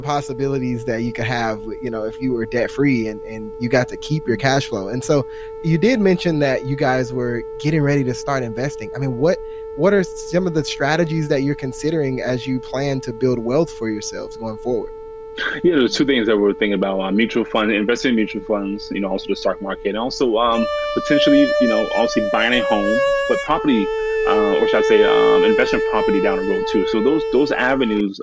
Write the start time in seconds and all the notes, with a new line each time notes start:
0.00 A4
20.53 D5
22.50 C#5
23.48 A4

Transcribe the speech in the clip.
possibilities that you could have you know if you were debt free and and you got to keep your cash flow. And so you did mention that you guys were getting ready to start investing. I mean what what are some of the strategies that you're considering as you plan to build wealth for yourselves going forward? Yeah there's two things that we're thinking about uh, mutual funds investing in mutual funds you know also the stock market and also um potentially you know obviously buying a home but property uh, or should I say, um, investment property down the road too. So those those avenues